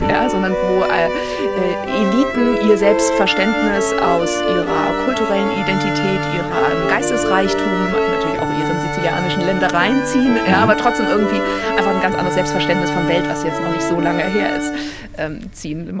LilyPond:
<<
  \new Staff \with { instrumentName = "violin" } { \time 4/4 \tempo 4 = 129 d''1 | e''2 c''4 f''4 | e''4 d''4 e''4. f''8~ | f''2 e''4 d''4 |
e''2 fis''2~ | fis''4 g''2 fis''4 | e''2 fis''2~ | fis''4 e''4 fis''2 | }
  \new Staff \with { instrumentName = "saxophone" } { \time 4/4 a'4 b'2. | c''4 b'4 a'2~ | a'8 g'8 f'4 ais'4 a'4~ | a'2~ a'8 g'8 f'4 |
ais'4 a'2.~ | a'4 b'4 a'2 | b'4 a'2.~ | a'1 | }
  \new Staff \with { instrumentName = "cello" } { \time 4/4 fis'2. g'4~ | g'4 e'2 d'4 | cis'4 d'2 cis'4 | d'2 cis'4 d'4~ |
d'4 cis'4 d'2~ | d'2 e'4 d'4~ | d'4 cis'4 d'2~ | d'4 e'4 d'2 | }
  \new Staff \with { instrumentName = "tuba" } { \time 4/4 d'4 b2 g4 | c'4 gis4 a4 d'4 | a4 ais8 a8 g4 a4 | d2 a4 ais8 a8 |
g4 a4 d2 | d'8 cis'8 b4 cis'4 d'4 | g4 a4 d2 | d'4 cis'4 d'2 | }
>>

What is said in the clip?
mhm. ja, sondern wo äh, äh, Eliten ihr Selbstverständnis aus ihrer kulturellen Identität Identität, ihrem Geistesreichtum, natürlich auch ihren sizilianischen Ländereien ziehen, mhm. ja, aber trotzdem irgendwie einfach ein ganz anderes Selbstverständnis von Welt, was jetzt noch nicht so lange her ist, ähm, ziehen,